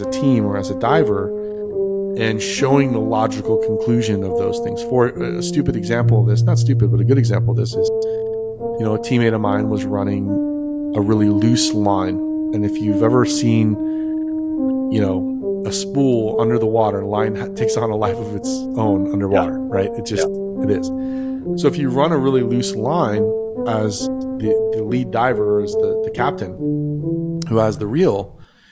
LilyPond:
\new Staff \with { instrumentName = "tuba" } { \time 4/4 \tempo 4 = 70 c'4 gis4 g4 c'4 | a4 ais4 f4 ais,4~ | ais,4 a4 ais4 c'4 | d'4 dis'2 d'4 |
dis'4 c'4 g4 a4 | g8 a8 ais8 c'8 d'8 c'8 ais8 g8 | c'4 f4 g4 a8 b8 | c'8 a8 fis8 gis8 a8 fis8 d8 e8 | }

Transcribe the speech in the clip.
a team or as a diver and showing the logical conclusion of those things. For a stupid example of this, not stupid, but a good example of this is, you know, a teammate of mine was running a really loose line. And if you've ever seen, you know, a spool under the water, line takes on a life of its own underwater, yeah. right? It just, yeah. it is. So if you run a really loose line as the, the lead diver, as the, the captain who has the reel,